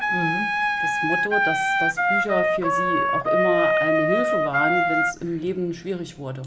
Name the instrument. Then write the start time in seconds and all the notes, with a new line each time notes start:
trumpet
0.00 G#5
1.30 G5
1.96 F5
2.28 D#5
2.62 C#5
3.24 D#5
4.52 F5